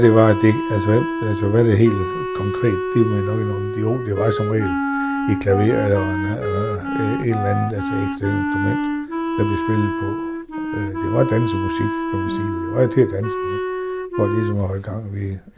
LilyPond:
\new Staff \with { instrumentName = "clarinet" } { \time 4/4 \tempo 4 = 132 e'1 | fis'1~ | fis'4 gis'4 cis'2 | b8 cis'8 dis'4 gis'4 cis'4 |
b4 cis'4 d'2 | e'2. dis'4 | e'1~ | e'4 fis'2 f'4 | }